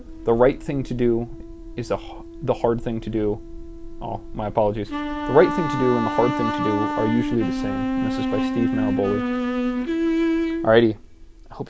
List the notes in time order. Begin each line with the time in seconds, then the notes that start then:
0.00 E4
4.91 D4
7.39 C4
9.03 B3
9.86 E4